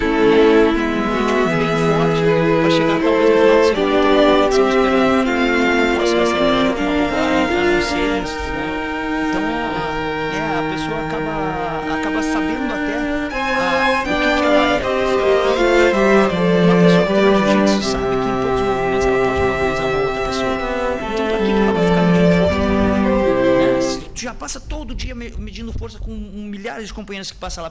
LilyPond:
<<
  \new Staff \with { instrumentName = "violin" } { \time 4/4 \tempo 4 = 80 a'4 e''2 b'4 | c''4 d''4 e''4 f''4 | d''4 f''2 g''4~ | g''1~ |
g''4.~ g''16 gis''4 g''8 f''8 dis''16~ | dis''8. f''8 e''8 d''2 e''16~ | e''1~ | e''4 d''4.~ d''16 c''4~ c''16 | }
  \new Staff \with { instrumentName = "violin" } { \time 4/4 e'4. fis'8 gis'2 | a'4 g'2 f'4~ | f'4 ais'2.~ | ais'1~ |
ais'4.~ ais'16 c''4 d''4 c''16~ | c''2~ c''8. b'4 g'16~ | g'1 | a'2 g'2 | }
  \new Staff \with { instrumentName = "viola" } { \time 4/4 cis'4 b2 e'4~ | e'4 d'4 c'2 | ais8 c'8 d'8 dis'8 f'8 d'8 dis'4~ | dis'1~ |
dis'2~ dis'8. d'4 g'16~ | g'8. f'8 g'8 a'4 g'8 d'8 c'16~ | c'1~ | c'2 b4 e'4 | }
  \new Staff \with { instrumentName = "cello" } { \time 4/4 a4 gis4 e2 | a4 b4 c'4 a4 | ais4. c'8 d'8 ais8 dis'4~ | dis'4 dis2~ dis8. dis'16~ |
dis'8. d'4 c'4 b4 c'16~ | c'16 ais8 a8 g8 f4 g4 c16~ | c2. c'8 b8 | a8 g8 f4 g4 c4 | }
>>